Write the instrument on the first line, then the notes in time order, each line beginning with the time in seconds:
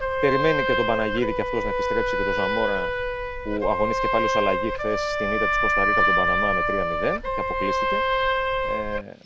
oboe
0.00 C5
1.21 B4
3.60 C5
4.78 D5
7.23 C5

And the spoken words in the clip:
Περιμένει και τον Παναγίδη και αυτός να επιστρέψει και τον Ζαμόρα που αγωνίστηκε πάλι ως αλλαγή χθες στην ήττα της Κωνσταντίνα από τον Παναμά με 3-0 και αποκλείστηκε. Ε,